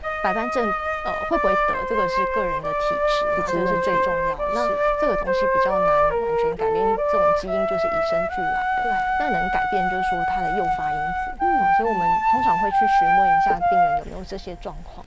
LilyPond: \new Staff \with { instrumentName = "flute" } { \time 4/4 \tempo 4 = 137 dis''2. d''4 | c''2 d''2 | c''2 d''2 | c''4 d''4 ais'4 a'4 |
d''4 e''2 fis''4~ | fis''1~ | fis''2 g''4 a''4~ | a''4 g''2 f''4 | }